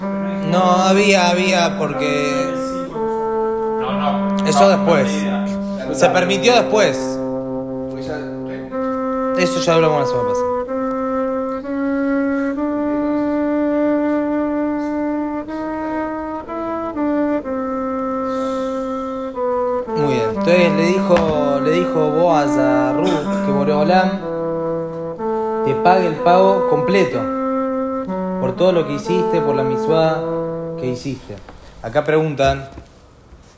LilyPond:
\new Staff \with { instrumentName = "bassoon" } { \time 4/4 \tempo 4 = 62 g2 c'4 a4 | g2 c2~ | c4 c'4 b4 c'4 | cis'4 d'2. |
dis'4 e'8 d'8 c'2 | b8 a8 g4 c'4 d'4 | g4 e4 a4 b4 | c'4 fis8 gis8 a4 e4 | }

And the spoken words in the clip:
No, había, había, porque- mujeres Sí, con los hombres, ¿no? No, Eso después. Se permitió después. Eso ya hablamos la semana pasada. Muy bien. Entonces le dijo, le dijo Boaz a Ruth que Boreolam te pague el pago completo por todo lo que hiciste, por la misma que hiciste. Acá preguntan,